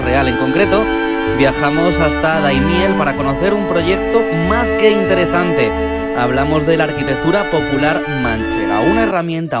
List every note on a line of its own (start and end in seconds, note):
0.00 1.55 C#4
0.00 1.53 E4
0.00 2.29 A4
0.00 1.51 G5
1.51 2.31 D4
1.51 3.06 D4
1.51 2.27 F#5
2.31 3.06 G3
2.31 3.08 B4
2.31 3.06 G5
3.06 6.84 A3
3.06 6.86 C#4
3.06 9.11 A4
3.06 6.85 E5
6.84 8.36 D4
6.84 8.37 D4
6.84 7.99 F#5
8.02 8.38 G5
8.37 9.11 C#4
8.37 9.11 E4
8.37 9.11 A5